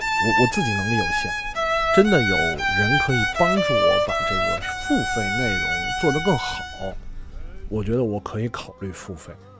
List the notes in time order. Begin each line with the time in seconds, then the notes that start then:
0.00 A5
0.51 G#5
1.55 E5
2.04 F#5
2.58 G5
3.08 F#5
3.34 E5
3.56 D5
4.08 E5
4.61 F#5